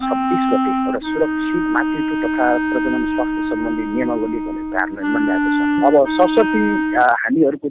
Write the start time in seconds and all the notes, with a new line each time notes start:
0.00 C4
1.00 D#4
5.00 D4
6.02 D#4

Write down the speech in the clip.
छब्बिस बिस गते एउटा सुरक्षित मातृत्व तथा प्रजनन स्वास्थ्य सम्बन्धी नियमावली भनेर कार्यान्वयनमा ल्याएको छ। अब सरस्वती हामीहरूको